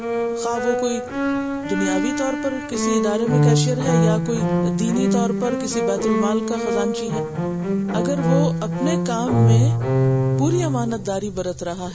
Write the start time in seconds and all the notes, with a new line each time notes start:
0.00 A#3
0.54 B3
1.10 C#4
1.63 D4
2.73 A3
3.28 D3
3.83 E3
4.38 F3
4.91 G3
5.42 C4
5.70 A#3
6.01 A3
6.55 A#3
7.10 D#3
7.36 F3
7.62 G3
7.92 F3
8.19 E3
8.73 F3
9.30 A#2
9.81 C3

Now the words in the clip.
خواہ وہ کوئی دنیاوی طور پر کسی ادارے میں کیشیئر ہے یا کوئی دینی طور پر کسی بیت المال کا خزانچی ہے۔ اگر وہ اپنے کام میں پوری امانت داری برت رہا